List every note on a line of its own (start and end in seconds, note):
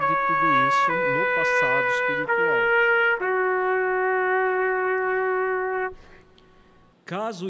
0.00 0.89 C#5
0.89 2.25 B4
2.28 3.19 A#4
3.20 5.93 F#4